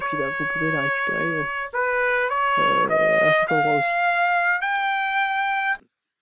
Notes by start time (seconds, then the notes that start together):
0.00 C#5
1.73 B4
2.29 C#5
2.89 D#5
3.47 F5
4.61 G5